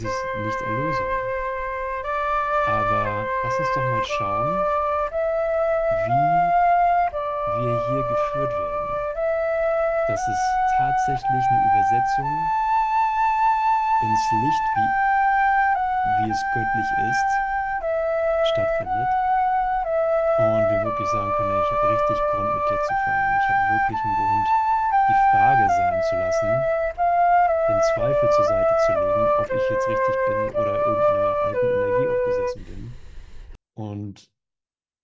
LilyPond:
\new Staff \with { instrumentName = "flute" } { \time 4/4 \tempo 4 = 59 c''2 d''4 c''4 | d''4 e''4 f''4 d''4~ | d''4 e''4 fis''4 g''4 | a''2~ a''8 g''4 fis''8 |
g''4. e''4 fis''4 e''8~ | e''8 d''2 g''4 a''8~ | a''8 g''8. f''16 e''4 f''8 e''8 d''8 | e''8 d''8 c''4 d''4 b'4 | }